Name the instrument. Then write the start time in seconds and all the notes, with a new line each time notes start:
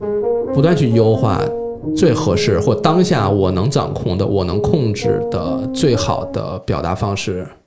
tuba
0.00 G#3
0.22 A#3
0.47 C4
0.68 G#3
0.90 C#4
1.12 C4
1.35 A#3
1.82 D#3
2.27 G#3
3.18 C#3
4.50 G#3
5.01 A#3
5.44 C4
5.91 C#4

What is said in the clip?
不断去优化。最合适或当下我能掌控的、我能控制的最好的表达方式、